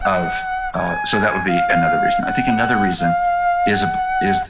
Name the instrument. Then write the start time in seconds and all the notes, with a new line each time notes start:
flute
0.00 F#5
0.74 G#5
1.47 F5
2.20 F#5
2.98 F5
3.70 F#5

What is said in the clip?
of, uh, so that would be another reason. I think another reason is, a, is